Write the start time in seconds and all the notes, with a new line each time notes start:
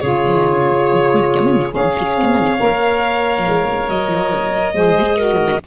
0.00 C#3 F4 G#4 C#5
1.71 C#4 G#4 C#5 F5
2.16 C4
2.59 A#3 A#4
3.46 G#3
3.88 F#3 D#5
4.73 G#3 G#4 C5
5.17 F#4 A#4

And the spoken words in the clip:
Ehm, om sjuka människor, om friska människor. Ehm, så jag, man växer väldigt